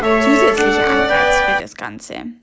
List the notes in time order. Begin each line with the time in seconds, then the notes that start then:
0.00 A3 A4 C#5 E5
0.55 D4 D5 F#5
0.83 C#4
1.08 B3 B4 G5